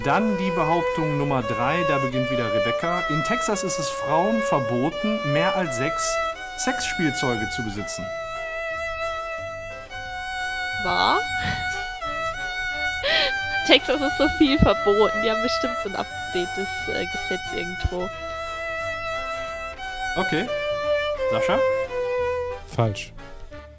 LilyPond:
\new Staff \with { instrumentName = "violin" } { \time 4/4 \tempo 4 = 85 b'2 cis''4 d''4 | e''4 cis''2 d''4 | e''4 fis''2 e''4~ | e''2 fis''2~ |
fis''4 e''8 fis''4 g''4 fis''8~ | fis''8 e''2 fis''4.~ | fis''4. e''2~ e''8 | fis''4 d''4 c''4 b'4 | }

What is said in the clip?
dann die Behauptung Nummer drei, da beginnt wieder Rebecca. In Texas ist es Frauen verboten, mehr als sechs Sexspielzeuge zu besitzen. Wahr? Texas ist so viel verboten. Die haben bestimmt so ein abgedrehtes äh, Gesetz irgendwo. Okay. Sascha? falsch.